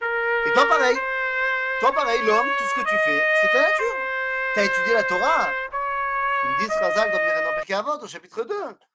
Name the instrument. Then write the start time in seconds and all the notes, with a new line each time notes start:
trumpet
0.01 A#4
0.94 C5
1.90 C#5
2.85 D#5
3.78 C5
5.71 C#5
6.68 D#5